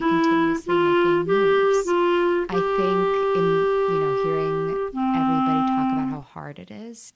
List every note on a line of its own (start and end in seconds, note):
0.00 0.59 E4
0.66 1.25 F4
1.25 1.84 G4
1.84 2.46 F4
2.51 4.92 G4
4.92 6.16 C4